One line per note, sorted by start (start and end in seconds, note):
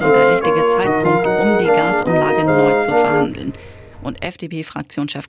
0.00 0.42 A3
0.00 0.42 C4
0.00 0.42 C5
0.00 0.41 F5
0.41 0.83 A#3
0.41 0.82 F4
0.41 1.86 A#4
0.41 0.81 C#5
0.82 1.01 D#3
0.82 1.02 F#4
0.82 1.04 D#5
1.01 1.22 F3
1.01 1.22 F4
1.01 1.25 F5
1.22 1.44 F#3
1.22 1.63 D#4
1.22 1.65 F#5
1.44 1.64 G#3
1.64 2.03 A#3
1.64 2.06 D4
1.64 2.05 F5
1.88 2.04 G#4
2.03 2.24 B3
2.03 2.87 D#4
2.03 2.44 F#4
2.03 2.47 D#5
2.26 2.47 A#3
2.44 2.88 G#3
2.44 2.85 C5
2.44 3.28 F5
2.87 3.29 A#3
2.87 3.28 D4
2.87 3.08 A#4
3.09 3.29 G#4